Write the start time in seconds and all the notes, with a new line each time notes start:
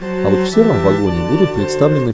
0.00 F#3 F#4 C5 A5
0.51 E3 G4 E5
1.02 D3 F#4 D5
1.56 C5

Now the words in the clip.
А вот в сером вагоне будут представлены